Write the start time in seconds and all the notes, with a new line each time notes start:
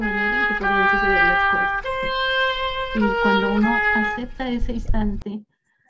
0.00 G#4
0.61 G4
1.84 C5
3.01 A#4
3.62 G#4